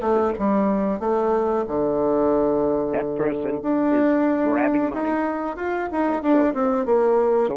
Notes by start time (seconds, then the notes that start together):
0.00 A3
0.38 G3
0.99 A3
1.67 D3
3.61 D4
4.93 D#4
5.56 F4
5.91 D#4
6.22 D4
6.54 C4
6.85 A#3